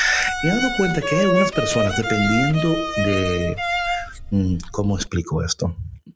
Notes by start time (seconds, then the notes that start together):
0.00 F#5
1.01 C#5
1.52 D#5
1.89 F#5
2.02 F5
2.53 D#5
3.57 F5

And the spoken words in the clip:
Y me he dado cuenta que hay algunas personas, dependiendo de... Mm, ¿Cómo explico esto?